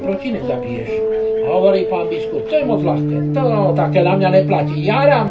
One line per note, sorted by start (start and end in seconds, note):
0.00 0.40 C#4
0.40 0.84 B3
0.85 2.61 A3
2.61 5.26 D3